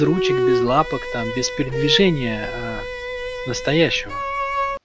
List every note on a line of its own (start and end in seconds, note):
0.00 0.67 F#4
0.67 1.70 B4
1.72 2.03 A#4
2.03 4.08 B4
4.09 4.77 C#5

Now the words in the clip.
ручек, без лапок, там, без передвижения а, настоящего.